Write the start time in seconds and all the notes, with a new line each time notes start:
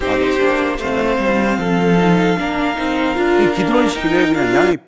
0.00 C4 D#4 G4 C5
0.38 A#3 D4
0.78 A3 C4 C5 F5
1.18 G3
1.57 F3 A4
1.97 D#4
2.37 A#3 D4 A#4
2.75 C4 D#4
3.14 D4 F4
3.55 A#3 D4
3.94 D#4 G5
4.34 D4 F4 F5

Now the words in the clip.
받아서 이제 재단에 뿌리고 하는 일을 하는 거죠. 이 기드론 시내에 그냥 양의